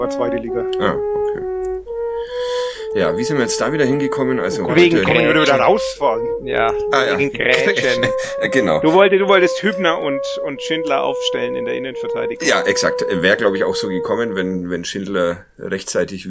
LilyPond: \new Staff \with { instrumentName = "horn" } { \time 4/4 \tempo 4 = 131 cis'4 fis'4 gis'4 fis'4 | ais'4 b'4 a'2~ | a'2. c''4~ | c''4 ais'4 gis'2 |
ais'4 c''4 cis''8 c''8 cis''4 | c''4 cis''2 b'4~ | b'2 ais'4 b'4~ | b'4 ais'2. | }